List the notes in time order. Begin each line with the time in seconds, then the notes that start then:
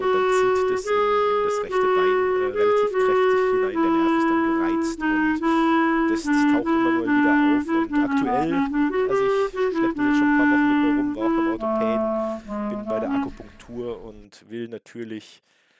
0.00 F#4
0.83 G#4
1.68 F#4
2.51 G#4
2.90 F#4
3.71 E4
4.97 D#4
5.38 E4
6.22 D4
6.62 E4
7.03 D4
7.64 E4
7.89 D4
8.05 C#4
8.24 B3
8.47 C#4
8.69 D4
8.89 F#4
9.08 G4
9.53 F#4
9.71 E4
9.95 D4
11.16 E4
11.57 A3
12.45 G#3
12.84 A3
13.04 C#4